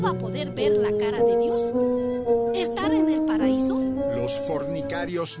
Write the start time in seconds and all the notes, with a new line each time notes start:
0.00 F#3
0.57 G#3
1.17 A#3
1.72 B3
2.25 A#3
2.82 D#4
3.40 C4
3.95 C#4